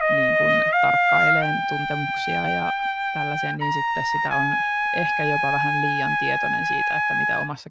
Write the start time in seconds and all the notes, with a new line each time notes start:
0.00 D#5
0.71 F5
1.42 G5
3.60 A#5
4.30 G#5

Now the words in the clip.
niin kuin tarkkaileen tuntemuksia ja tällaisia, niin sitten sitä on ehkä jopa vähän liian tietoinen siitä, että mitä omassa